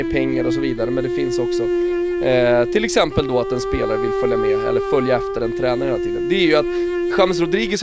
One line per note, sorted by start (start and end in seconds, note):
0.00 0.77 E4
0.77 3.10 F4
3.10 5.41 G4
5.41 7.75 F4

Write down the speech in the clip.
är pengar och så vidare, men det finns också Eh, till exempel då att en spelare vill följa med, eller följa efter en tränare hela tiden. Det är ju att James Rodriguez